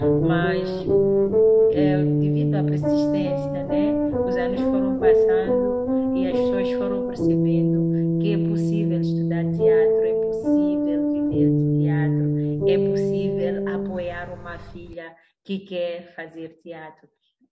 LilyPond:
\new Staff \with { instrumentName = "tuba" } { \time 4/4 \tempo 4 = 138 d8 e8 fis4 g4 a4 | d2~ d8 d'4 cis'8~ | cis'8 d'4 b4 c'4 a8~ | a8 b4 c'4 b4.~ |
b8 e2.~ e8~ | e2 a2 | d'2 d2~ | d4 g2. | }